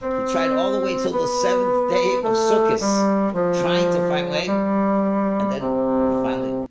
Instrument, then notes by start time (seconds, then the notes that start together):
bassoon
0.01 C4
1.11 B3
2.22 A3
2.80 G3
3.33 F3
4.46 G3
5.59 C3